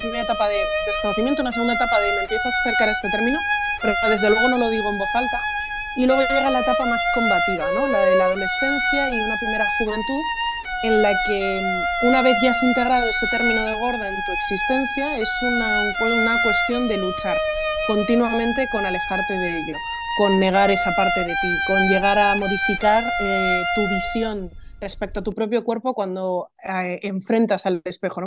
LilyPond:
\new Staff \with { instrumentName = "violin" } { \time 4/4 \tempo 4 = 79 dis''2 f''4 fis''4 | gis''4 f''8 fis''8 gis''2 | f''8 dis''8 f''4 cis''4 fis''4 | gis''4 ais''4 fis''4 f''4~ |
f''4 fis''4 gis''2 | fis''4 f''4 dis''2 | gis''2 ais''4 f''4 | g''4 gis''8 g''8 f''2 | }